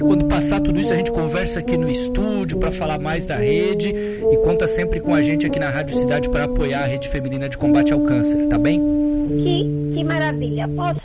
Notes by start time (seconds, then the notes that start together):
0.00 D4
0.83 A#3
1.65 B3
2.51 F#3
3.34 G#3
4.20 A3
5.04 D4
5.48 C#4
5.92 B3
6.75 C#4
7.60 D4
9.25 D3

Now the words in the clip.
Quando passar tudo isso, a gente conversa aqui no estúdio para falar mais da rede e conta sempre com a gente aqui na Rádio Cidade para apoiar a rede feminina de combate ao câncer, tá bem? Que, que maravilha. Posso